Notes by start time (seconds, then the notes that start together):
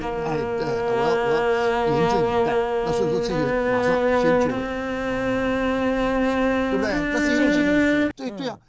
0.00 A#3
3.29 B3
4.49 C4
6.90 D4